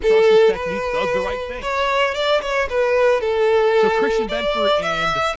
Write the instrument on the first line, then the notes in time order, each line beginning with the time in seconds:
violin
0.02 A4
0.53 B4
1.61 C#5
2.14 D5
2.41 C#5
2.69 B4
3.20 A4
4.29 D5
4.82 E5